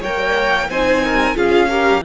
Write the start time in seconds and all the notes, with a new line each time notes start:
0.00 A#3 A#4 C#5 G5
0.69 C4 D#4 C5 G#5
1.04 A#4
1.35 C#4 F4 G#4 F5
1.69 G4 A#4